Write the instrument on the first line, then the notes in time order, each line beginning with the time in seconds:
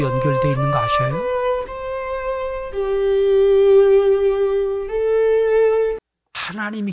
viola
0.00 C5
0.55 D5
1.10 B4
1.67 C5
2.72 G4
4.88 A4